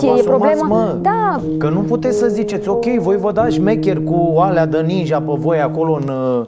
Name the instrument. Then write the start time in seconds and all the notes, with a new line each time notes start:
tuba
0.00 G#3
0.70 F3
1.38 D#3
2.04 G#3
2.69 A#3
3.39 D#3